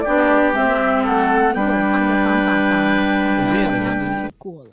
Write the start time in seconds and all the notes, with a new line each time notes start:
0.00 G4 D5
0.06 B3 D4
0.53 C4 E5
1.03 A4 F#5
1.09 A3
1.53 G3 D4 B4 G5